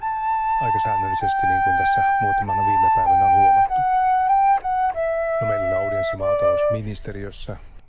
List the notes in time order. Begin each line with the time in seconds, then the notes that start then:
0.00 A5
1.20 G5
2.47 A5
3.05 G5
3.68 F#5
4.28 G5
4.62 F#5
4.94 E5
6.18 D5